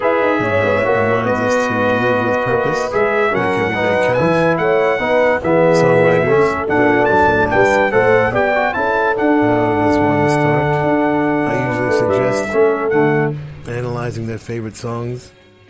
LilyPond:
<<
  \new Staff \with { instrumentName = "trumpet" } { \time 4/4 \tempo 4 = 144 e''2. dis''4~ | dis''2. e''4 | fis''2 gis''4 fis''4~ | fis''4 e''2. |
fis''4 a''4 g''4 fis''4 | g''4 a''4 fis''2~ | fis''1~ | fis''4 e''2 fis''4 | }
  \new Staff \with { instrumentName = "horn" } { \time 4/4 b'4 cis''2 b'4~ | b'1 | ais'4 b'2 cis''4 | b'4 gis'2 a'4~ |
a'2 b'4 c''4 | d''4 a'2.~ | a'1 | b'2 a'2 | }
  \new Staff \with { instrumentName = "trombone" } { \time 4/4 gis'2 fis'2~ | fis'2. gis'4 | cis'4 dis'4 e'2 | dis'4 b2 cis'4 |
d'2. a'4 | g'8 fis'8 e'4 d'2~ | d'1~ | d'2 cis'4 a4 | }
  \new Staff \with { instrumentName = "tuba" } { \time 4/4 e'8 dis'8 cis'8 b8 ais4 b4~ | b2 ais4 gis4 | fis2 e4 a4 | b4 e2 a4 |
d'4 fis4 g4 a4 | b4 cis'4 d'2 | d2 d'4. cis'8 | b8 a8 g4 a4 d4 | }
>>